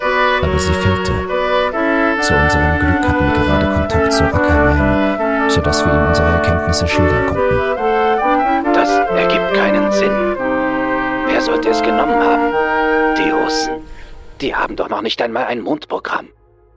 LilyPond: <<
  \new Staff \with { instrumentName = "flute" } { \time 4/4 \tempo 4 = 139 d''4 cis''2 d''4 | e''4 fis''2. | e''2 d''4 e''4~ | e''8 d''2.~ d''8~ |
d''4. e''8 fis''4 g''4 | f''4 e''4 d''2 | c''2. f''4~ | f''4 g''2. | }
  \new Staff \with { instrumentName = "oboe" } { \time 4/4 b'4 ais'2 b'4 | a'2. b'4~ | b'4 a'8 g'8 fis'4 b'4 | a'4 fis'2. |
a'4 b'4 c''4 d''8 e''8 | a'8 b'8 c''2 b'4 | g'2. c''4 | ais'1 | }
  \new Staff \with { instrumentName = "clarinet" } { \time 4/4 fis'1 | e'4 d'2.~ | d'4 cis'4 d'2 | cis'4 a2. |
fis'4 g'4 a'4 d'8 e'8 | f'8 g'8 a'4 g'8 d'8 g'8 f'8 | dis'1 | d'4 dis'2. | }
  \new Staff \with { instrumentName = "bassoon" } { \time 4/4 b4 fis2 b4 | cis'4 d'4. cis'8 b8 a8 | g4 a4 b8 a8 g4 | a4 d2. |
d'8 cis'8 b4 a4 b8 cis'8 | d'4 f4 g2 | c2 c'8 ais8 a4 | ais4 dis2. | }
>>